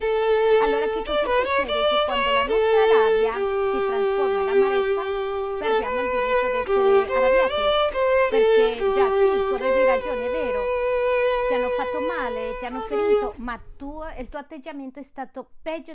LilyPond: \new Staff \with { instrumentName = "violin" } { \time 4/4 \tempo 4 = 144 a'2~ a'8 d''8 b'8 cis''8 | d''4 cis''4 a'2 | g'1~ | g'4. a'8 b'2 |
g'4 c''4 d''4 c''4 | a'4 g'2 c''4 | b'1~ | b'2~ b'8 a'8 gis'4 | }